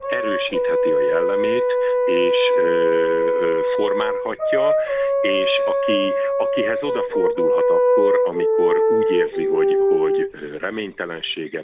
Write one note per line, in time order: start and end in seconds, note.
0.00 0.50 C#5
0.52 4.36 B4
4.39 4.87 D#5
4.87 6.85 C#5
6.85 7.10 B4
7.11 7.35 A#4
7.35 8.32 B4
8.32 9.31 A4
9.32 10.31 G4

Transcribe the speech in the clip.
erősítheti a jellemét, és ö, ö, formálhatja, és aki, akihez odafordulhat akkor, amikor úgy érzi, hogy, hogy reménytelensége